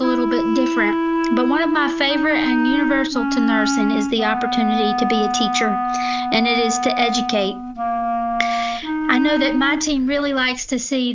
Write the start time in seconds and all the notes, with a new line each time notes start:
0.00 E4
2.06 D#4
3.11 C#4
4.14 B3
7.75 A#3
8.82 D#4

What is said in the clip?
a little bit different. But one of my favorite and universal to nursing is the opportunity to be a teacher, and it is to educate. I know that my team really likes to see